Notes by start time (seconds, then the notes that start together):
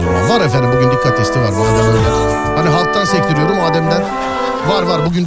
0.00 A#3 C#4 F#4 C#5
0.50 B3 D5
1.04 G#3 E4
1.52 A3 C#5
2.02 D3 F#4 D5
3.05 G3 B3 G4
3.30 A3 C4
3.56 B3 D4
3.81 G3 B3
4.05 C4 E5
4.33 B3
4.57 A3 A4 F5
4.84 B4 E5